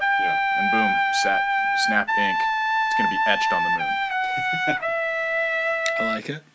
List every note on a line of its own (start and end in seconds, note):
0.00 2.07 G5
2.07 3.78 A5
3.78 4.10 G5
4.10 4.79 F#5
4.81 6.19 E5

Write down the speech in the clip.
Yeah. and boom, set Snap Inc. It's going to be etched on the moon. I like it.